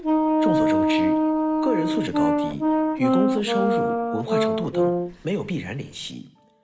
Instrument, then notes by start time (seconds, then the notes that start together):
saxophone
0.00 D#4
2.10 D4
2.57 D#4
2.98 C4
3.43 A#3
4.24 A3
4.69 F3